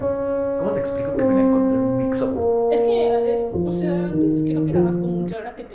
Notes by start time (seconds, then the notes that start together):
0.00 C#4
1.17 C4
2.35 A#3
3.53 F3
4.09 D#3
4.73 F3